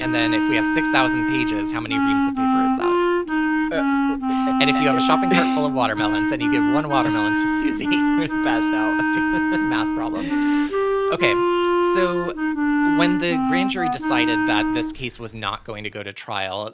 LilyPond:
\new Staff \with { instrumentName = "clarinet" } { \time 4/4 \tempo 4 = 129 dis'1 | cis'4 c'4 f'4 dis'4 | cis'4 c'2.~ | c'8. dis'4 d'4 dis'4~ dis'16~ |
dis'8. d'4 dis'2~ dis'16~ | dis'2 d'4 g'4 | f'2~ f'8 dis'8 d'4~ | d'8 c'4 b8 dis'2 | }